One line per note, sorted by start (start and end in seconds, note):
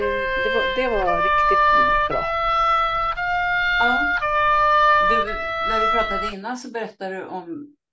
0.00 1.05 C5
1.06 2.10 D5
2.10 3.15 E5
3.15 4.20 F5
4.20 5.25 D5
5.25 6.31 E5